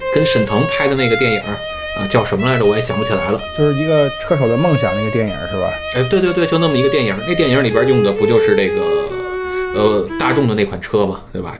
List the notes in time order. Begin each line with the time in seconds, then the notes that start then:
0.00 C5
0.46 C#5
0.96 F5
1.42 D#5
2.38 E5
2.63 D#5
2.87 C#5
3.38 D#5
4.29 C#5
5.27 D#5
6.24 C#5
7.18 D#5
7.69 G#4
8.16 A4
8.65 G#4
9.09 F#4
10.08 E4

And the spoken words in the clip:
跟沈腾拍的那个电影啊，叫什么来着？我也想不起来了。就是一个车手的梦想那个电影是吧？哎，对对对，就那么一个电影。那电影里边用的不就是这个呃大众的那款车嘛，对吧？